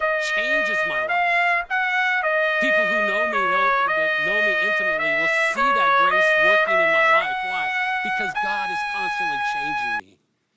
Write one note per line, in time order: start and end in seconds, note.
0.00 1.08 D#5
1.08 1.64 F5
1.69 2.22 F#5
2.22 3.32 D#5
3.32 3.87 C#5
3.87 4.98 D#5
4.98 5.54 E5
5.56 6.10 C#5
6.10 6.65 D#5
6.66 7.20 E5
7.20 8.32 F#5
8.34 10.00 G#5